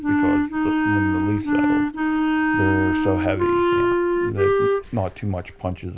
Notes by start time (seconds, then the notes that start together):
0.00 D4
0.48 D#4
1.42 D4
1.94 D#4
3.36 F4
4.34 G4